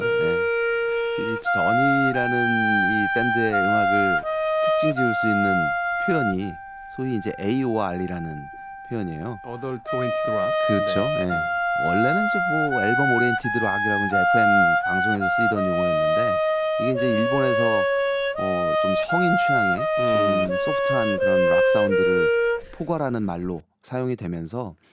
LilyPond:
\new Staff \with { instrumentName = "clarinet" } { \time 4/4 \tempo 4 = 85 ais'2 f''4 g''4~ | g''4 f''4 dis''4 f''4~ | f''4 g''2.~ | g''2 dis''2 |
f''2 fis''4 gis''4 | f''4 fis''8 f''8 dis''2 | cis''2 dis''4 f''4 | dis''4 cis''4 c''4 ais'4 | }